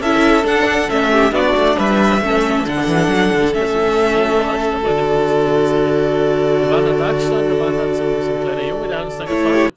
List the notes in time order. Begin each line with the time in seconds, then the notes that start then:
0.00 C#4 E4 A4 E5
0.42 D4 F#5
0.89 A3 C#4 E5
1.11 G4
1.31 B3 D4 F#4 D5
1.55 A3
1.77 G3 B4 E5
2.21 A3 C#4 A4
2.65 D3 D4 F#5
2.87 E3
3.08 F#3
3.32 D3
3.52 A3 C#4 E5
4.83 D3 F#4 D5
9.26 A3 E4 C#5
9.51 G4